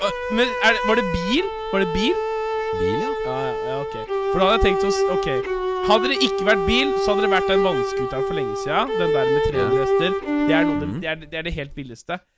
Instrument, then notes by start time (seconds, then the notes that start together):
violin
0.00 B4
1.38 A4
4.07 G4
5.45 F#4
6.13 G4
8.87 A4
9.53 G4
10.25 D4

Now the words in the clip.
men det, var det bil? Var det bil? Bil, ja. Ja, ja, ok. For da hadde jeg tenkt å Ok. Hadde det ikke vært bil, så hadde det vært den vannskuteren for lenge siden. Den der med 300 Ja. hester. Det mm -hmm. det, det, det er det helt villeste.